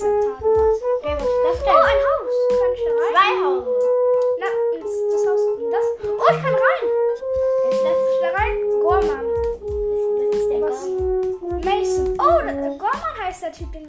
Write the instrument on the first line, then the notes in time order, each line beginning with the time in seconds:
horn
0.00 G#4
0.41 A4
0.81 B4
1.02 D5
1.21 B4
1.59 C#5
2.22 B4
2.77 A#4
3.23 F#4
3.62 B4
4.40 A#4
4.81 G#4
5.57 A#4
5.99 G#4
6.19 A#4
6.42 C5
6.79 A#4
7.19 C5
8.41 G#4
9.17 A#4
9.60 G#4
10.79 F#4
11.41 F4
11.61 F#4
12.20 F4
12.41 C#4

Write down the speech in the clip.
Zeit Tage gemacht. Hey, was ist das Oh, denn? ein Haus. Kann ich da rein? Zwei Hause. Na, das Haus und das. Oh, ich kann rein. Ist das. Kann ich da rein? Gorman. Was, was ist der Was? Gorman? Mason. Oh, Gorman heißt der Typ, den